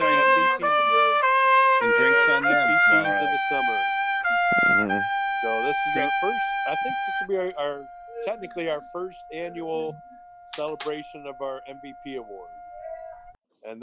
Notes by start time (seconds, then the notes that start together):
0.00 C5
0.62 D5
1.22 C5
1.80 A#4
2.42 F5
3.04 G5
4.23 F5
4.88 G5
7.28 F5